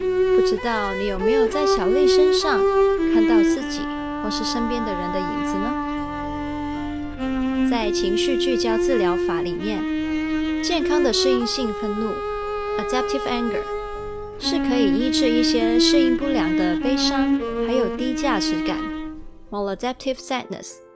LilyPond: \new Staff \with { instrumentName = "viola" } { \time 4/4 \tempo 4 = 100 fis'4 b'4 a'8 g'8 fis'4 | g'4 e'4 d'2~ | d'1 | c'4 f'2. |
dis'2 f'8 fis'8 gis'4~ | gis'1 | cis'4 dis'4 e'4 dis'4 | cis'4 ais4 dis'2 | }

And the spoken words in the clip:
不知道你有没有在小丽身上看到自己或是身边的人的影子呢？在情绪聚焦治疗法里面，健康的适应性愤怒 （adaptive anger） 是可以医治一些适应不良的悲伤，还有低价值感 （maladaptive sadness），